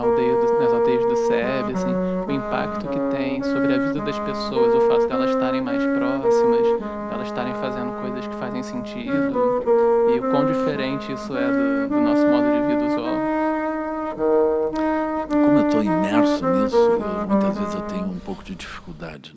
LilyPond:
\new Staff \with { instrumentName = "bassoon" } { \time 4/4 \tempo 4 = 106 ais2~ ais8 gis8 fis4 | gis4 cis4 cis'4 gis4 | ais4 c'4 cis'4 ais4 | gis1 |
cis'8 b8 ais4 c'4 gis4 | cis'4 d'2 dis'4~ | dis'4 dis4 dis'4 d'4 | dis'8 d'8 c'8 ais8 gis8 g8 gis4 | }